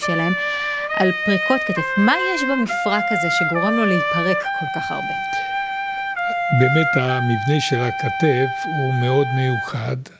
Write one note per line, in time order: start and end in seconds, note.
0.01 0.88 D5
0.88 1.76 D#5
1.76 2.64 C5
2.68 3.54 F5
3.54 4.42 D5
4.44 6.15 G5
6.15 7.03 F5
7.07 9.72 G5